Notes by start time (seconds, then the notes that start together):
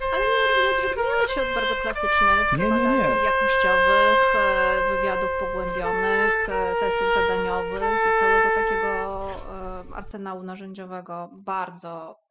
0.00 C5
0.96 A#4
1.27 C5
1.94 D5
2.58 C5
5.83 A4
6.50 A#4
7.80 A4